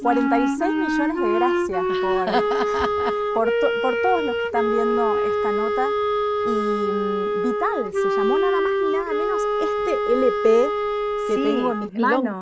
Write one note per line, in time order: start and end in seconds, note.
0.00 0.57 C#4
0.57 1.13 D#4
1.13 1.69 F4
1.69 2.25 F#4
2.30 3.41 G#4
3.41 4.52 A#4
4.52 7.91 G#4
7.92 9.05 G4
9.06 11.89 G#4